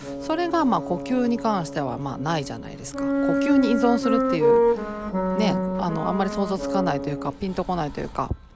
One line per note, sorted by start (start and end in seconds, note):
0.00 2.92 C#3
2.92 4.01 C#4
4.01 4.38 C4
4.39 4.75 A#3
4.75 5.11 G#3
5.11 5.84 F#3
5.86 6.56 G#3
6.56 7.29 C#3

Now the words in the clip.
それがまあ呼吸に関してはまあないじゃないですか。呼吸に依存するっていうねあのあんまり想像つかないというかピンとこないというか